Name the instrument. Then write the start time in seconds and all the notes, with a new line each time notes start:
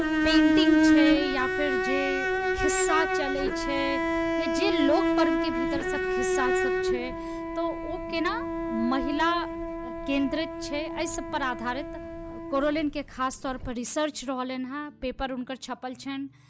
cello
0.00 D#4
1.15 F#4
3.48 E4
5.81 F#4
6.95 E4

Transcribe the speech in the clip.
पेंटिंग छै या फिर जे खिस्सा चलै छै या जे लोक पर्व के भीतर सब खिस्सा सब छै तो ओ केना महिला केंद्रित छै, एहि सब पर आधारित कोरोलिन के खास तौर पर रिसर्च रहलन हैं पेपर उनकर छपल छनि।